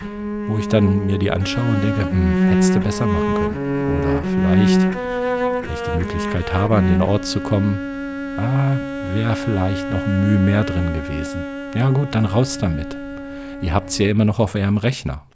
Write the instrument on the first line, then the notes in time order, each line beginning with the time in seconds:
cello
0.01 G#3
1.41 C#4
2.11 F#3
2.82 G#3
3.53 C#3
4.22 F#3
4.93 B3
5.65 A#3
6.02 G#3
6.37 A#3
6.70 F#3
7.07 C#4